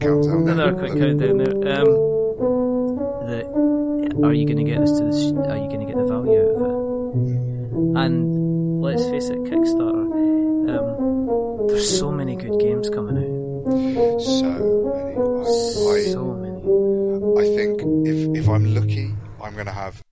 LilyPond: \new Staff \with { instrumentName = "tuba" } { \time 4/4 \tempo 4 = 101 d8 e8 fis8 d8 g4 a4 | b4 cis'4 d'4 d4 | d'4 cis'4 b8 a8 b4 | b,4 e2 b4 |
e'4 dis'4 cis'8 c'8 ais8 gis8 | fis4 gis4 cis4 c'8 ais8 | c'8 gis8 cis'8 b8 ais8 gis8 fis4 | g4 gis4 dis4 gis,4 | }